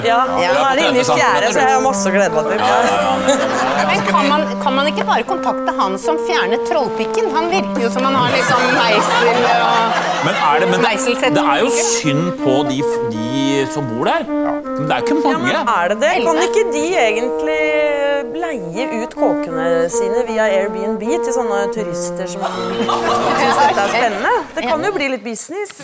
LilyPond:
\new Staff \with { instrumentName = "bassoon" } { \time 4/4 \tempo 4 = 80 c'4 b4 a8 g8 a8 b8 | c'4 g2 c'4 | ais4 a4 g4 f4~ | f2 ais8 c'8 d'8 ais8 |
c'8 d'8 ais8 dis'4. d'8 c'8 | ais8 gis4 ais4 dis4.~ | dis4 dis'8 d'8 c'8 ais8 a4 | ais4 f4 ais,2 | }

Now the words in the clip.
Ja. ja. Nå er det inne i fjerde, så jeg har masse å glede meg til. Ja. Men kan man, kan man ikke bare kontakte han som fjernet trollpikken? Han virker jo som han har liksom meisel og du. Men, er det, men det, det er jo synd på de, de som bor der. Men det er jo ikke Ja, mange. men er det det? Kan ikke de egentlig leie ut kåkene sine via Airbnb til sånne turister som syns dette er spennende? Det kan jo bli litt business.